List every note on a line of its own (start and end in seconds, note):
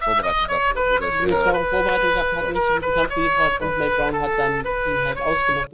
0.00 0.22 E5
0.22 0.48 D#5
0.48 0.74 C#5
0.75 1.00 B4
1.00 1.26 C#5
1.30 1.53 A#4
1.53 2.54 B4
2.54 2.80 A#4
2.81 3.07 B4
3.09 3.60 C#5
3.60 4.12 B4
4.12 4.63 A4
4.64 5.15 B4
5.15 5.67 C#5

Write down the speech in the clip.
Vorbereitung gehabt oder so. Da ist nur zwei Wochen Vorbereitung gehabt, hat einen richtig guten Kampf geliefert und Ja. Matt Brown hat dann ihn halt ausgenockt.